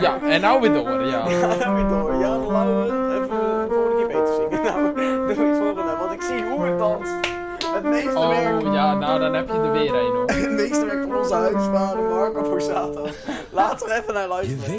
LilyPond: \new Staff \with { instrumentName = "bassoon" } { \time 4/4 \tempo 4 = 146 c'8 d'8 dis'8 d'8 c'4 f4 | g4 c4 g4 c'4 | a4 ais4 dis4 dis'8 d'8 | c'4 d'4 e'4 f'4 |
f4 f'4. e'8 d'8 c'8 | b8 a8 g4 c'4 a4 | b4 cis'4 d'8 cis'8 b8 a8 | g4 a4 d2 | }